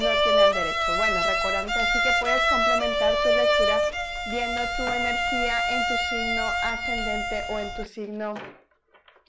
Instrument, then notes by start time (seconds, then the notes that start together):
violin
0.00 D5
0.52 E5
1.67 F5
2.25 E5
2.79 D5
3.92 F5